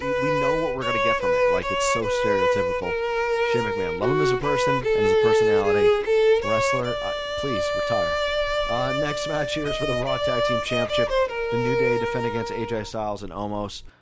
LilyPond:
\new Staff \with { instrumentName = "violin" } { \time 4/4 \tempo 4 = 149 b'2 cis''4 b'4 | cis''4 b'2 ais'4~ | ais'2 fis'4 b'4 | a'2 gis'4 a'4 |
cis''4 d''2.~ | d''1 | dis''4 d''4. dis''8 d''8 c''8 | ais'1 | }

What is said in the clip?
We know what we're going to get from it. Like it's so stereotypical. Shane McMahon, love him as a person and as a personality. Wrestler, uh, please retire. Uh, next match here is for the Raw Tag Team Championship. The New Day defend against AJ Styles and Omos.